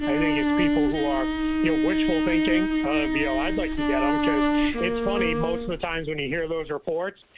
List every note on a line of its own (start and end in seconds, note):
0.00 0.94 D4
0.94 3.77 D#4
3.77 4.72 D4
4.73 5.69 A#3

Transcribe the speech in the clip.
I think it's people who are, you know, wishful thinking of, you know, I'd like to get them because it's funny. Most of the times when you hear those reports,